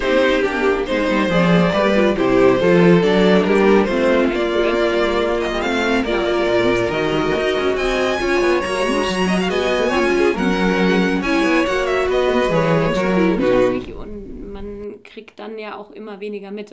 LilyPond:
<<
  \new Staff \with { instrumentName = "violin" } { \time 4/4 \tempo 4 = 139 c''4 g'4 c''4 d''4~ | d''4 c''2 d''4 | ais'4 c''4 d''2~ | d''8 dis''8 f''4 d''2 |
dis''2 gis''2 | ais''2 gis''2 | fis''2 gis''4 fis''8 e''8 | dis''4 cis''2 b'4 | }
  \new Staff \with { instrumentName = "violin" } { \time 4/4 g'2 c''2 | b'4 g'4 a'2 | g'4 f'2.~ | f'2 ais'2~ |
ais'2 dis''4 cis''4~ | cis''4. dis''16 f''16 dis''4 cis''8 gis'8 | ais'2 cis''2 | b'2 ais'4 fis'4 | }
  \new Staff \with { instrumentName = "viola" } { \time 4/4 dis'4 d'4 dis'4 gis'4 | g'8 f'8 e'4 f'4 d'4~ | d'4 c'4 ais2~ | ais4 c'4 f'2 |
fis'2. f'4 | fis'2. f'4 | cis'2 e'4 fis'4~ | fis'4 gis'4 fis'8 e'8 dis'4 | }
  \new Staff \with { instrumentName = "cello" } { \time 4/4 c'4 ais4 gis8 g8 f4 | g4 c4 f4 fis4 | g4 a4 ais2~ | ais4 a4 ais4 ais,4 |
dis4 dis'8 cis'8 c'4 cis'8 b8 | ais8 gis8 fis4 b4 cis'4 | fis2 cis'8 b8 ais4 | b4 e4 fis4 b,4 | }
>>